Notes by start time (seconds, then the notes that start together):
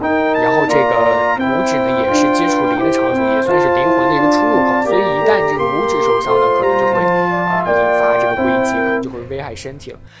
0.00 D#4 A#4 G5
0.34 A5
0.66 A#3 F4 D5 A#5
1.36 C4 E4 C5 G5
2.07 D4 F4
2.44 B4
2.76 E4 G4 C5
3.11 C4 E4
3.45 F4 A5
3.83 E4
4.15 D4 D5
4.52 C4
4.85 A#3 G4 A#5
5.20 A3
5.55 A#3 A#4 C6
6.24 A3 F4 C5
6.60 G3 A#5
6.93 F3 A5
7.30 D5
7.49 E5
7.64 A#3 D5 G5
8.35 C4 E4 C5
8.73 A#4